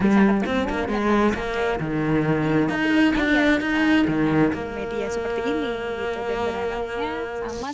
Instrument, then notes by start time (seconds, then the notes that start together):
cello
0.00 G3
0.46 C4
0.69 A#3
0.88 G#3
1.34 A#3
1.80 D#3
2.69 D#4
3.16 D4
3.60 D#4
4.07 D#3
4.53 A#3